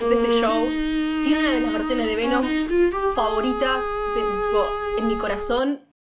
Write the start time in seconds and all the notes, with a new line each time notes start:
0.00 A#3
0.48 D#4
2.22 C#4
2.43 D#4
2.69 F4
2.92 G4
3.15 G#4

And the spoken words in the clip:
de este show, tiene una de las versiones de Venom favoritas, de, de tipo, en mi corazón,